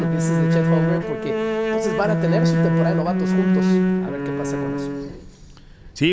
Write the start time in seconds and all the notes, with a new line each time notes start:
0.00 E3
1.01 A3
2.03 E3
3.06 F#3
4.06 C#3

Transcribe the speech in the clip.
lo que dices de Chet Holmgren porque entonces van a tener su temporada de novatos juntos, a ver qué pasa con eso. Sí,